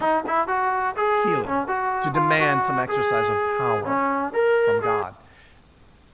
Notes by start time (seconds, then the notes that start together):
0.00 D#4
0.26 E4
0.47 F#4
0.96 G#4
1.46 C#4
1.67 F#4
2.14 F4
2.39 F#4
2.88 G#4
3.85 C#4
4.33 A#4
4.81 G#4